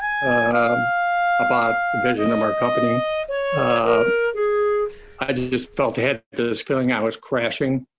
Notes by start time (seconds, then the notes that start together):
0.00 G#5
0.52 F5
2.17 D#5
3.28 C#5
3.83 A#4
4.34 G#4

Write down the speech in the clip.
uh, about the vision of our company, uh, I just felt I had this feeling I was crashing.